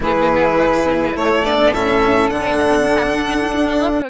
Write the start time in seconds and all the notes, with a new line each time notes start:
0.00 E3 E4 G#4 B4
1.14 A3 A4 C#5
1.44 D4 D5
1.72 A2 C#4 E5
2.30 D3 D4 F#5
3.45 D4